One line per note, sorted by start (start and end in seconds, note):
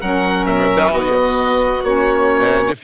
0.00 0.92 F#3
0.00 0.91 C#4
0.00 0.91 A#4
0.00 0.45 F#5
0.45 0.91 E5
0.91 1.82 B3
0.91 1.83 B3
0.91 2.72 F#4
0.91 1.83 D#5
1.83 2.72 A#3
1.83 2.72 C#4
1.83 2.72 C#5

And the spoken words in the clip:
and rebellious. And if